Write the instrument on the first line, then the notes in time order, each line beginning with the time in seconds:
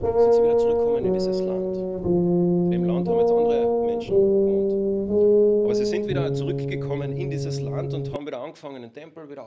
tuba
0.02 A#3
1.02 F#3
2.03 F3
3.05 A#3
4.09 G3
5.08 G#3
6.09 C#3